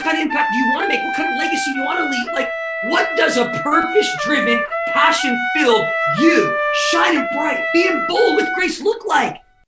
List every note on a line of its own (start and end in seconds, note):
0.00 0.25 G5
0.29 0.78 A5
0.79 1.74 G5
1.74 2.23 F#5
2.26 3.72 E5
3.72 4.18 F#5
4.18 4.67 D5
4.70 5.18 E5
5.18 5.67 F#5
5.69 6.16 E5
6.16 7.14 D5
7.15 8.13 E5
8.15 8.64 F#5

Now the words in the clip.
kind of impact do you want to make? What kind of legacy do you want to leave? Like, what does a purpose driven, passion filled you, shining bright, being bold with grace look like?